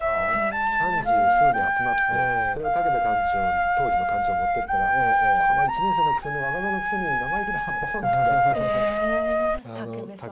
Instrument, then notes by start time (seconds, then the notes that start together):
flute
0.00 E5
0.51 A5
1.04 F5
1.52 G5
2.62 F5
4.66 G5
5.67 A#5
6.22 G#5
8.02 F5
8.53 D#5